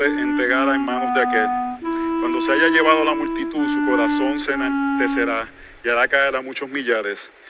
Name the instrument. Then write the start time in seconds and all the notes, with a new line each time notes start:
clarinet
0.00 D4
0.45 C#4
0.88 B3
1.81 E4
3.55 D4
4.47 C#4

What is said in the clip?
entregada en manos de aquel. Cuando se haya llevado la multitud, su corazón se enaltecerá y hará caer a muchos millares,